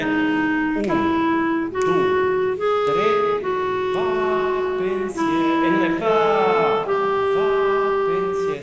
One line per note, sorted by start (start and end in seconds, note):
0.00 0.85 D#4
0.85 1.71 E4
1.71 2.57 F#4
2.57 3.41 G#4
3.41 5.12 F#4
5.14 6.00 E4
6.02 6.86 A4
6.86 8.57 G4